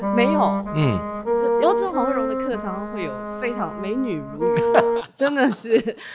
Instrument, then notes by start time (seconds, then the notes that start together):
bassoon
0.00 G3
0.64 G#3
1.24 A#3
1.91 C4
2.51 G#3
4.39 A#3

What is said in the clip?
没有，嗯，然后知道黄慧荣的课常常会有非常美女如云的，真的是